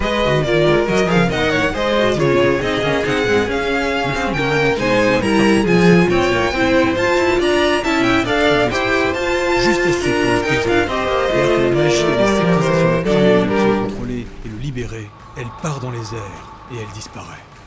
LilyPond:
<<
  \new Staff \with { instrumentName = "violin" } { \time 4/4 \tempo 4 = 138 dis''4 d''4 dis''8 f''8 fis''4 | dis''4 cis''4 dis''4 fis''4 | f''2 g''4 gis''4 | ais''4 gis''4 g''2 |
a''4 ais''4 a''8 g''8 f''4 | g''4 a''2 ais''4 | g''8 f''8 dis''2 d''4~ | d''4 c''4 d''4 ais'4 | }
  \new Staff \with { instrumentName = "violin" } { \time 4/4 b'4 ais'2 dis''8 cis''8 | c''4 gis'2.~ | gis'2 ais'4 c''4 | ais'4 gis'4 cis''4 c''4~ |
c''4 d''4 e''4 d''4 | c''2. ais'4~ | ais'4 c''2 ais'4~ | ais'2 a'4 g'4 | }
  \new Staff \with { instrumentName = "viola" } { \time 4/4 gis'8 fis'8 f'4 fis'8 gis'8 ais'4 | gis'8 fis'8 f'4 dis'8 cis'8 dis'8 c'8 | cis'2. dis'4 | e'4 f'2 e'4 |
f'2 e'4 a'4 | g'4 f'2. | dis'8 f'8 g'4 f'2 | g'2 d'2 | }
  \new Staff \with { instrumentName = "cello" } { \time 4/4 gis4 ais8 gis8 fis8 f8 dis4 | gis4 cis4 c'8 ais8 c'8 gis8 | cis'4. c'8 ais4 gis4 | g4 f4 c'8 ais8 c'4 |
f'8 e'8 d'4 cis'4 d'4 | e'4 f'2 d'4 | dis'8 d'8 c'8 ais8 a4 ais8 a8 | g8 f8 e4 fis4 g4 | }
>>